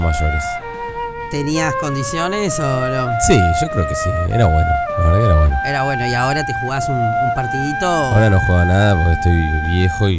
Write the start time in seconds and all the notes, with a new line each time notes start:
0.00 F5
0.60 A#4
1.54 C5
1.83 C#5
2.45 D#5
3.05 F5
3.65 D#5
4.30 F5
4.85 D5
5.49 G5
6.74 F5
7.34 G5